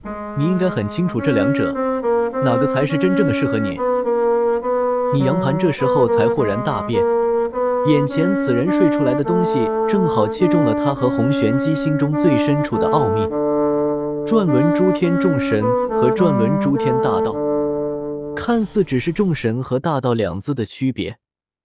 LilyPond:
\new Staff \with { instrumentName = "bassoon" } { \time 4/4 \tempo 4 = 104 gis2 cis'4 c'8 ais8 | c'4 cis'4. b8 ais4 | b4 fis4 b8 ais8 gis4 | ais4 b4 cis'4 d'4 |
a2 d'4 cis'4~ | cis'4 d'4 a4 d4~ | d4 d'4 cis'4 b8 a8 | g4 a4 d2 | }